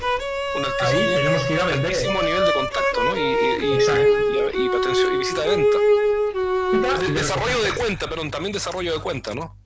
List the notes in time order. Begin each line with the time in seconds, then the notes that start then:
0.00 B4
0.19 C#5
2.03 D5
2.71 C#5
2.93 B4
3.13 A#4
3.60 G#4
4.53 F#4
5.43 G#4
6.33 F#4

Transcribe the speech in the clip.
Un Ahí tenemos que ir a vender. altísimo nivel de contacto, ¿no? Y, y, y, y, visita de venta. desarrollo de cuenta, perdón, también desarrollo de cuenta, ¿no?